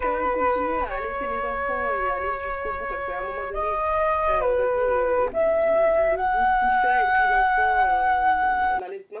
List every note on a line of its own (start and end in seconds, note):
0.00 0.87 B4
0.89 3.53 C#5
3.53 4.40 D#5
4.40 5.29 B4
5.33 6.16 E5
6.16 8.80 F#5